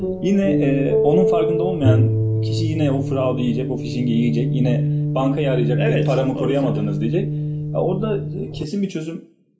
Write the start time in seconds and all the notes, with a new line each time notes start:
0.00 F#3
0.44 D3
0.88 A3
1.83 A2
2.71 D3